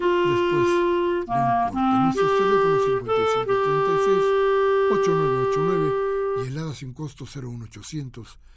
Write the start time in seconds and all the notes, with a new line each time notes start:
0.00 F4
1.27 A#3
1.72 C4
2.14 G4
3.06 A4
3.46 G4